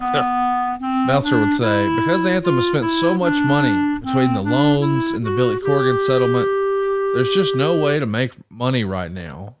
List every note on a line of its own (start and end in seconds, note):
0.00 0.80 B3
0.80 1.20 C4
1.22 1.60 D4
1.60 2.40 E4
2.41 2.78 F4
2.78 3.18 E4
3.20 4.00 D4
4.01 4.41 C4
4.41 4.78 D4
4.78 5.18 E4
5.21 5.61 F#4
5.61 7.99 G4